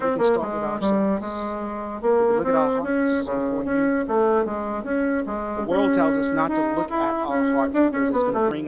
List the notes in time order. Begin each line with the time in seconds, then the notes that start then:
0.00 C4
0.18 A#3
0.41 G#3
0.80 G3
1.20 G#3
2.01 A#3
2.42 C4
2.82 C#4
3.25 C#3
3.64 C#4
4.07 A3
4.45 G#3
4.83 C#4
5.26 G#3
5.69 C#4
6.48 D#4
6.89 E4
7.28 C#4
7.73 D4
7.91 C#4
8.12 B3
8.33 A3